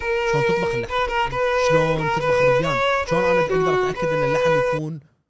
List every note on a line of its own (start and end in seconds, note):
0.00 0.86 A#4
0.89 1.08 B4
1.08 1.30 A#4
1.31 1.96 B4
1.98 2.20 A#4
2.20 2.62 B4
2.62 3.06 C#5
3.06 3.49 B4
3.49 3.93 F#4
3.95 4.79 B4